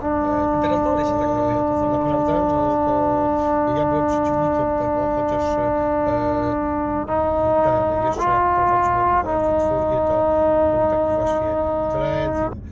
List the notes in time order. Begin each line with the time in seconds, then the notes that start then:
0.00 D4
7.07 D#4
8.18 F4
9.24 D#4